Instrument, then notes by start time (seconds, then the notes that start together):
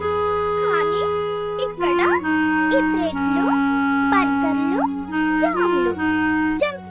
clarinet
0.00 G#4
1.77 F4
2.20 D#4
3.12 C#4
5.08 D#4
5.52 F4
5.94 D#4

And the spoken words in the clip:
కానీ ఇక్కడ ఈ బ్రెడ్లు బర్గర్లు జామ్లు జంక్